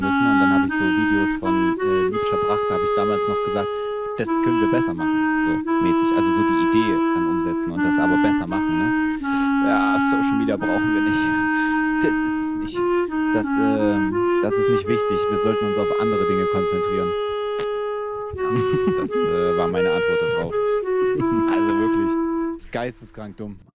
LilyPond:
\new Staff \with { instrumentName = "clarinet" } { \time 4/4 \tempo 4 = 85 cis'4 dis'4 e'8 fis'8 gis'4~ | gis'2 e'4 dis'4 | e'2. d'4 | dis'4 cis'2 dis'4~ |
dis'2 f'8 dis'8 cis'8 dis'8 | f'8 g'8 gis'2.~ | gis'2 fis'4 gis'4 | ais'4 gis'8 fis'8 e'2 | }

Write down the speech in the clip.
müssen. Und dann habe ich so Videos von äh, Liebscher Bracht, da habe ich damals noch gesagt, das können wir besser machen, so mäßig. Also so die Idee dann umsetzen und das aber besser machen. Ne? Ja, Social Media brauchen wir nicht. Das ist es nicht. Das, äh, das ist nicht wichtig. Wir sollten uns auf andere Dinge konzentrieren. Ja, das äh, war meine Antwort darauf. Also wirklich geisteskrank dumm.